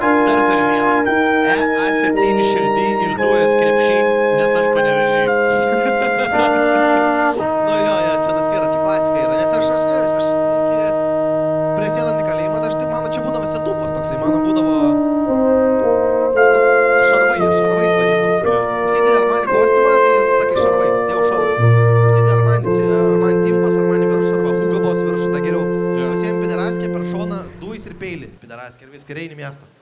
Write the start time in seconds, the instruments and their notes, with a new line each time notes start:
0.00 tuba D4, trombone F4, horn A#4, trumpet G#5
1.05 trombone D#4, tuba D#4, trumpet G5
1.59 trumpet G#5
2.12 tuba G3, trumpet A#5
3.15 tuba G#3, horn C5, trumpet G#5
4.75 trumpet G5
5.27 trumpet F5
6.30 tuba A#3, trombone D4, horn A#4
7.36 tuba D#3, trombone D#4, trumpet G5
14.23 tuba D#4
14.75 tuba D4
15.26 tuba C4, horn C5
15.82 tuba A#3
16.31 tuba A3, trombone F4, trumpet F5
17.35 tuba F3, horn A4, trumpet D#5
18.42 tuba A#3, horn A#4, trumpet D5
19.46 tuba A3, trumpet C5, horn C5
20.54 tuba A#3, trumpet D5
21.07 horn A#4
21.35 horn A4
21.57 tuba A#2, horn A#4
22.63 tuba F3, horn A4, trumpet C5